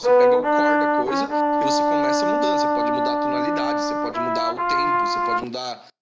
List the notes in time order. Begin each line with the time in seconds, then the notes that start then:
0.03 B3
0.42 D4
1.09 C#4
1.29 D4
4.13 E4
4.57 F4